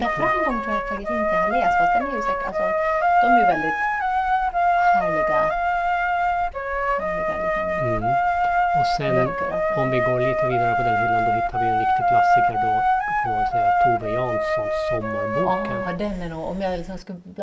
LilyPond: \new Staff \with { instrumentName = "flute" } { \time 4/4 \tempo 4 = 120 dis''4 cis''4 dis''4 f''4 | cis''4 dis''4 f''4 gis''4 | fis''4 f''4 dis''4 f''4~ | f''4 cis''4 dis''2 |
f''2 dis''8 cis''8 dis''4~ | dis''4 f''2 fis''4 | f''4 fis''4 gis''8 fis''8 f''4 | dis''2 cis''2 | }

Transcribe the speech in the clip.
där framgång tror jag faktiskt inte jag har läst. Fast den är ju säkert, alltså, de är ju väldigt härliga, härliga liksom. Mm. Och sen Böcker att- om vi går lite vidare på den hyllan då hittar vi en riktig klassiker då får man väl säga Tove Janssons Sommarboken. Ja, den är nog, om jag, liksom skulle,